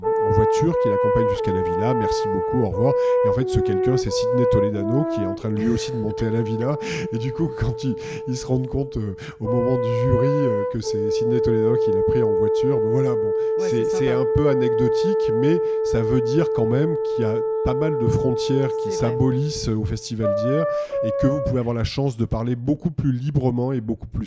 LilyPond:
\new Staff \with { instrumentName = "horn" } { \time 4/4 \tempo 4 = 89 a'4 b'4 a'2 | b'4 fis'4 b'4 e'4 | a'1~ | a'2 b'2 |
a'1~ | a'1~ | a'1~ | a'2 d''4 cis''4 | }